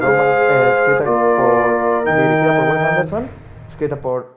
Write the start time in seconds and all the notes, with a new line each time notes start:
0.00 G#3 G#4 C5 F5
1.04 A#3 F4 A#4 D5
2.04 D#3 D#4 G5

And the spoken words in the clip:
Roman, eh, escrita por, dirigida por Wes Anderson, escrita por